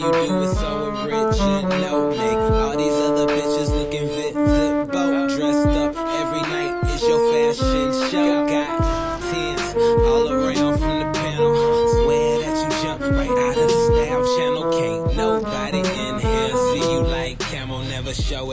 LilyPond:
\new Staff \with { instrumentName = "bassoon" } { \time 4/4 \tempo 4 = 111 e8 fis8 gis4 a8 g8 fis8 d8 | a4 d2. | d'4 cis'4 d'4 e'4 | f'4 ais4 c'4 d'4 |
e'4 f'4 ais4 c'8 d'8 | dis'4 ais2 dis'4 | cis'8 b8 ais4 b4 e4 | a8 gis8 fis8 gis8 a8 b8 e4 | }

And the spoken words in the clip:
you do is so original. Make all these other bitches looking visible. Dressed up every night is your fashion show. Got tens all around from the panel. Swear that you jump right out of the style channel. Can't nobody in here see you like camel. Never show